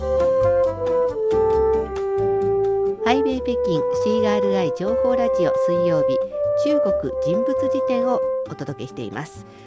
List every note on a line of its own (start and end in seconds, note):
0.00 0.74 C5
0.77 1.12 B4
1.12 1.86 A4
1.87 2.97 G4
2.97 3.34 A4
3.36 4.81 B4
4.81 6.30 C5
6.31 7.05 D5
7.07 8.50 C5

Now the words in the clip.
ハイウェイ北京 CRI 情報ラジオ水曜日 中国人物辞典をお届けしています